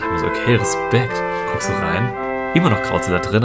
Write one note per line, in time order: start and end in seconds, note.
0.00 0.52 A3
0.00 0.54 E4
0.00 0.26 A4
0.00 1.07 C5
0.27 0.53 B4
0.53 1.06 E3
0.53 1.07 G4
0.53 1.58 C5
1.06 1.60 F3
1.06 1.59 A4
1.06 2.14 D5
1.58 2.14 G3
1.58 3.33 G4
1.58 2.12 B4
2.12 2.68 C3
2.12 3.33 C5
2.12 3.33 E5
2.69 3.33 C4